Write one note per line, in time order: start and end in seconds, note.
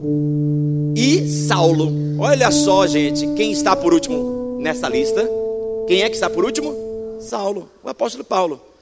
0.00 2.43 D3
2.45 3.67 D4
3.69 4.07 C#4
4.07 4.88 B3
4.88 7.30 A3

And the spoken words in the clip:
E Saulo. Olha só, gente, quem está por último nessa lista? Quem é que está por último? Saulo, o apóstolo Paulo.